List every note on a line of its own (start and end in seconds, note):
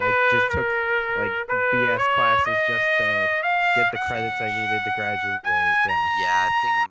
0.00 0.49 B4
0.49 1.47 A#4
1.48 1.97 B4
1.97 2.45 C#5
2.45 3.42 D#5
3.42 3.91 F5
3.94 5.41 F#5
5.43 5.88 G#5
5.88 6.86 A#5